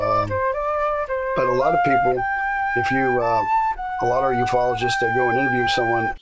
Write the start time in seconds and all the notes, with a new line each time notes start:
0.00 D5
0.29 C5
0.53 D5
1.08 C5
1.60 F5
2.16 G5
3.20 A5
3.76 F#5
4.79 G5